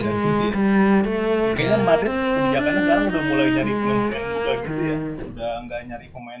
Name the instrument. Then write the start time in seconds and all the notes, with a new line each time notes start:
cello
0.00 G#3
0.54 G3
1.04 A3
1.57 A#3
2.06 C4
2.57 D4
3.09 D#4
3.62 G#3
4.12 A#3
4.67 D#3